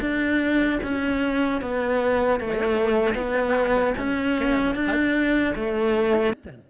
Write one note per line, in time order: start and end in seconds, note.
0.00 0.79 D4
0.83 1.61 C#4
1.61 2.40 B3
2.40 3.14 A3
3.14 3.93 B3
3.97 4.75 C#4
4.75 5.54 D4
5.55 6.33 A3